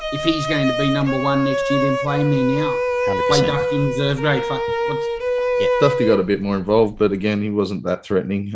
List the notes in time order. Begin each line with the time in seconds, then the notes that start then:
0.00 D#5
1.06 C#5
2.07 B4
4.16 A#4
5.19 B4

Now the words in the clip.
If he's going to be number one next year, then play him there now. 100%. Play percent. Dufty in reserve grade. Fuck, what's yeah. Dufty got a bit more involved, but again, he wasn't that threatening.